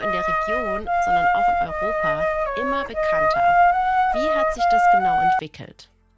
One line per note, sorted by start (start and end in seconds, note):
0.00 0.82 D#5
0.85 1.67 F5
1.67 2.45 D#5
2.45 2.87 C#5
2.93 3.33 D#5
3.33 3.71 F5
3.71 4.13 F#5
4.13 4.54 D#5
4.58 4.99 F5
4.99 5.39 F#5